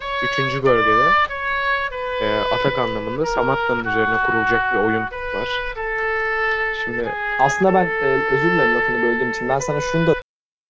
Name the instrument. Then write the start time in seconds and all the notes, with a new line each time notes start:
oboe
0.00 C#5
0.65 D5
1.28 C#5
1.91 B4
3.22 A#4
3.84 F#4
5.11 B4
5.75 A4
7.04 G#4
7.66 A4
9.58 B4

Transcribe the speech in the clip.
üçüncü bölgede e, atak anlamında Samatta'nın üzerine kurulacak bir oyun var. Şimdi Aslında ben e, özür dilerim lafını böldüğüm için. Ben sana şunu da